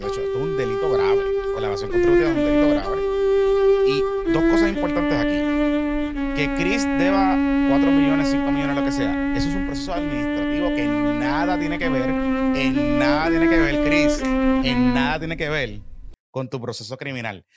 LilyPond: \new Staff \with { instrumentName = "viola" } { \time 4/4 \tempo 4 = 127 g'1 | f'8. e'16 d'4 g'2~ | g'4 e'4 d'2~ | d'4 cis'2.~ |
cis'1~ | cis'4 d'2.~ | d'4 c'2 d'4 | e'4 d'4 c'4 b4 | }